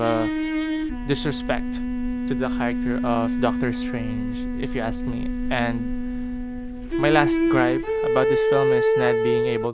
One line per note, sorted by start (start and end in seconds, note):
0.00 0.89 D#4
0.89 6.89 B3
6.91 7.83 E4
7.83 9.67 A4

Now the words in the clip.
a disrespect to the character of Doctor Strange, if you ask me. And my last gripe about this film is Ned being able